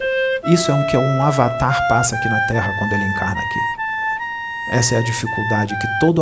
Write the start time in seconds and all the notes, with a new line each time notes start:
0.00 C5
0.42 E5
1.67 F5
2.11 G5
2.52 A5
3.34 A#5
3.76 A5
4.18 A#5
5.24 A5
5.68 G5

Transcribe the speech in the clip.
Isso é um que um avatar passa aqui na Terra quando ele encarna aqui. Essa é a dificuldade que todo